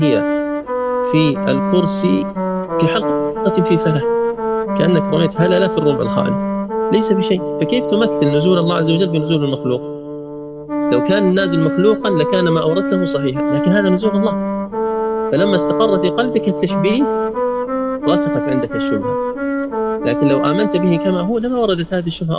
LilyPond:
\new Staff \with { instrumentName = "bassoon" } { \time 4/4 \tempo 4 = 90 d'4 b4 g4. fis8 | e8 d8 a4 ais8 a8 g4 | a4 g4 a4 d4~ | d1 |
d'4 cis'4 b4 cis'4 | d'4 g4 a4 d4~ | d4 g8 a8 b8 c'8 d'4 | cis'8 b8 cis'8 a8 d'2 | }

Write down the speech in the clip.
هي في الكرسي كحلقة في فلة كأنك رميت هللة في الربع الخالي ليس بشيء. فكيف تمثل نزول الله عز وجل بنزول المخلوق؟ لو كان النازل مخلوقا لكان ما أوردته صحيحا لكن هذا نزول الله. فلما استقر في قلبك التشبيه رسخت عندك الشبهة. لكن لو آمنت به كما هو لما وردت هذه الشبهة